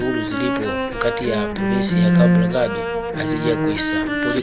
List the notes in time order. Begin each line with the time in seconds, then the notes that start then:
0.00 D#4
0.31 C#4
0.63 C4
0.92 A#3
1.24 G#3
1.57 G3
1.89 F3
2.51 A#3
3.13 D#3
3.76 D#4
4.06 D4